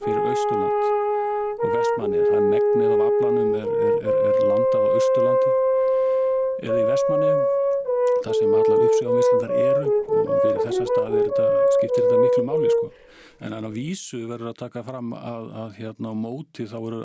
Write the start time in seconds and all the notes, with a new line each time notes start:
0.01 G#4
1.58 A#4
2.01 G#4
3.63 A#4
4.04 C5
6.65 C#5
7.85 B4
8.25 A4
9.04 B4
9.46 C#5
9.83 G#4
10.07 A4
10.26 C#5
10.55 A4
10.69 F#4
10.85 B4
11.08 G#4
11.28 C#5
11.88 B4
12.50 A#4